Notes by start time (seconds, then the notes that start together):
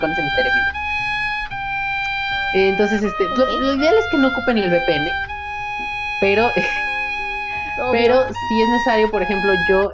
0.00 G5
0.73 G#5
1.50 G5
3.04 D#5
3.77 F5
4.55 G5
5.28 G#5
8.34 A#5
9.13 G#5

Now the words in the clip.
con ese misterio mientras. Entonces, este, lo- ideal es que no ocupen el VPN. Pero, pero si es necesario, por ejemplo, yo